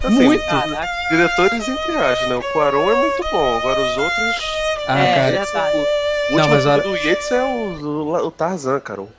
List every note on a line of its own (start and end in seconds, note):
0.01 0.81 D#5
0.81 1.59 F5
1.59 2.39 D#5
2.41 3.21 C#5
3.21 3.98 D#5
3.98 4.38 F5
4.39 4.77 D#5
4.77 7.77 D5